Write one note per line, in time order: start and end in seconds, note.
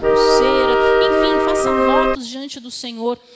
0.00 1.09 D#3
0.00 2.15 G4
0.00 1.64 A#4
0.00 2.15 D#5
1.09 1.62 D#4
1.62 2.15 C4
1.62 2.15 C5